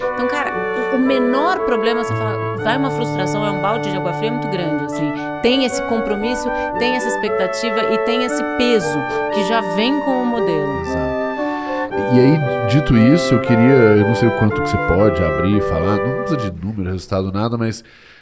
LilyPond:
<<
  \new Staff \with { instrumentName = "trumpet" } { \time 4/4 \tempo 4 = 116 d''2. cis''4~ | cis''4 fis''2.~ | fis''4. e''8 fis''2~ | fis''8 g''8 a''4 e''2 |
fis''4 g''4 ais''2~ | ais''4 a''2 g''4~ | g''4 e''4 f''4 g''4 | f''4 e''4 d''2 | }
  \new Staff \with { instrumentName = "horn" } { \time 4/4 b'4 a'4 b'4 a'4~ | a'1~ | a'2. cis''4 | b'4 a'8 b'8 cis''2 |
d''1~ | d''4 dis''4 d''8 c''8 b'4 | d''4 c''2 b'4 | a'8 b'8 c''4 b'2 | }
  \new Staff \with { instrumentName = "trombone" } { \time 4/4 fis'2 e'2~ | e'4 d'2.~ | d'2. cis'4 | d'2 a'2~ |
a'4 d'2. | g'2 fis'4 d'4 | g'2 a'4 d'8 e'8 | f'4 g'2. | }
  \new Staff \with { instrumentName = "tuba" } { \time 4/4 b4 fis4 gis4 a4 | a,4 d2.~ | d4 d'4. cis'8 b8 ais8 | b4 fis8 g8 a2 |
d'4 ais8 a8 g4. fis8 | g4 c'4 d'4 g4 | b4 c'4 a4 g4 | d4 e8 f8 g2 | }
>>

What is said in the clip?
Então, cara, o, o menor problema, você fala, vai uma frustração, é um balde de água fria muito grande. assim. Tem esse compromisso, tem essa expectativa e tem esse peso que já vem com o modelo. Exato. E aí, dito isso, eu queria, eu não sei o quanto que você pode abrir, falar, não, não precisa de número, resultado, nada, mas